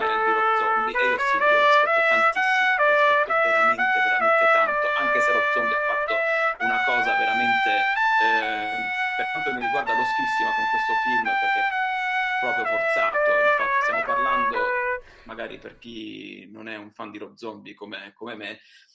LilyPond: \new Staff \with { instrumentName = "trumpet" } { \time 4/4 \tempo 4 = 128 a'2 b'8 cis''8 d''4 | e''4 fis''4 d''4 e''4 | fis''4 e''4 d''2~ | d''4 e''4 fis''4 g''4~ |
g''4 a''4 fis''2~ | fis''8 g''8 a''2. | g''4 fis''2 e''4 | d''4 cis''8 d''16 e''16 cis''4 b'4 | }